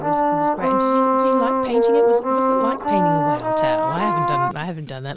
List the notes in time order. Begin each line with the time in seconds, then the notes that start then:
0.00 D4
0.60 C4
1.70 A#3
2.22 C4
2.83 D4
3.40 D#4
3.98 F4